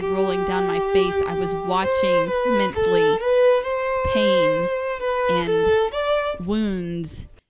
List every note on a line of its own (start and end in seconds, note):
0.00 1.81 G4
1.81 2.27 C5
2.27 2.72 B4
2.74 3.20 A4
3.20 3.63 B4
3.63 4.99 C5
5.00 5.45 B4
5.45 5.91 A4
5.91 6.37 D5